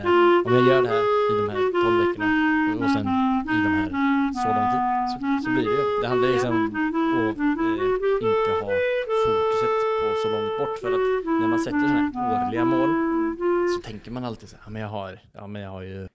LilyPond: \new Staff \with { instrumentName = "clarinet" } { \time 4/4 \tempo 4 = 139 f'4 fis'4 gis'4. fis'8 | f'4 dis'4. cis'8 c'4 | dis'4 cis'4 b2 | cis'8 dis'8 gis'4 fis'4 e'8 dis'8 |
e'4 d'8 e'8 fis'8 g'8 a'4 | b'4 a'2.~ | a'4 fis'4 e'4 d'4 | b4 e'2 f'4 | }